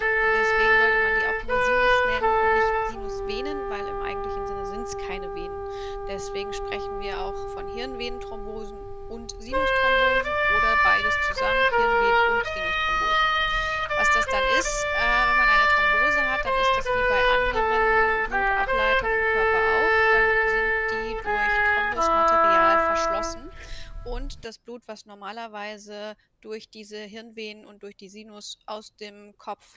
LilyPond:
\new Staff \with { instrumentName = "oboe" } { \time 4/4 \tempo 4 = 82 a'2 b'4 a'4 | g'1~ | g'1~ | g'4 c''4 d''4. c''8 |
ais'4 dis''2 d''8 c''8 | d''2~ d''8 c''8 b'4 | a'4 g'8 c''8 a'2~ | a'4 gis'4 e'2 | }